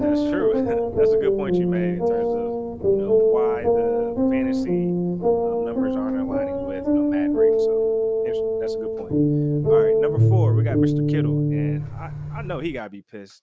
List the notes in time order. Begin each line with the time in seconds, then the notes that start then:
0.00 D4
0.39 A3
0.52 C4
0.65 A#3
0.95 A3
1.21 G3
1.46 F3
1.99 A#3
2.82 G3
3.07 A3
3.63 A#3
4.16 C4
4.66 F3
5.22 A#3
5.75 C4
6.31 C#4
6.84 D4
7.34 A3
9.10 D3
9.64 A3
10.15 A2
10.71 D3